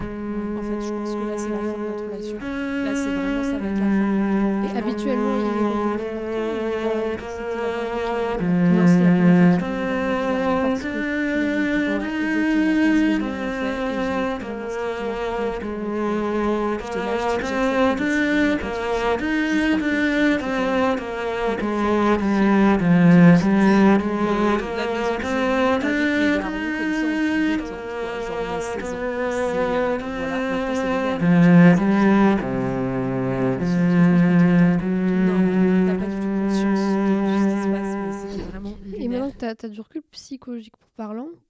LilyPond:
\new Staff \with { instrumentName = "cello" } { \time 4/4 \tempo 4 = 50 gis2 cis'4 g4 | gis4 a4 ais4 f4 | c'4 d'4 dis'4 c'4 | ais4 gis4 ais8 c'8 d'8 ais8 |
dis'8 d'8 c'8 ais8 gis8 g8 f8 g8 | gis8 ais8 c'8 d'8 dis'4 ais4 | b4 c'4 f8 g8 c4 | f4 fis4 g2 | }